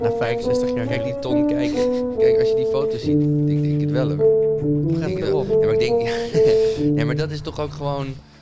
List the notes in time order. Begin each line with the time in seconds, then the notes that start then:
0.00 A#3
0.43 B3
0.85 C#4
1.29 D4
1.74 B3
2.15 A3
3.03 D3
4.17 A3
4.61 D3
4.83 E3
5.04 F#3
5.25 G3
5.48 A3
5.87 A#3
6.33 A3
6.76 D3